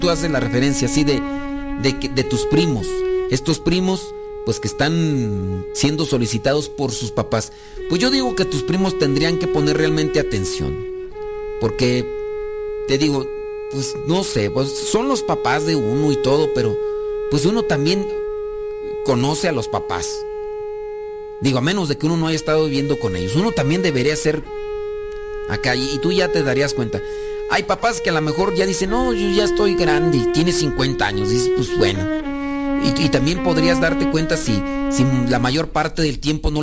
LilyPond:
\new Staff \with { instrumentName = "viola" } { \time 4/4 \tempo 4 = 54 cis'2 gis'8 fis'8 gis'4~ | gis'2. fis'4~ | fis'2 gis'2~ | gis'1~ |
gis'1 | ais'2 gis'2~ | gis'4 ais'4 f'2 | fis'8 f'16 dis'16 cis'4 c'8 cis'16 dis'16 cis'4 | }